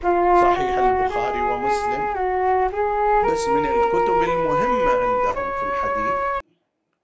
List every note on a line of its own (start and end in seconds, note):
0.02 0.54 F4
0.54 1.08 F#4
1.10 2.14 G#4
2.14 2.68 F#4
2.72 3.23 G#4
3.23 4.26 A#4
4.26 5.33 B4
5.35 6.40 C#5